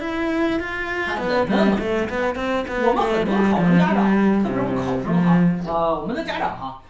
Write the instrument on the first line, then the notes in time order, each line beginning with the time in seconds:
cello
0.00 E4
0.59 F4
1.17 B3
1.47 G3
1.78 A3
2.09 B3
2.35 C4
2.67 B3
2.97 A3
3.26 G3
3.58 F3
3.87 G3
4.44 C3
5.07 F3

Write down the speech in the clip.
看得那么的重要。我们很多考生、家长，特别是我们考生哈，呃，我们的家长哈。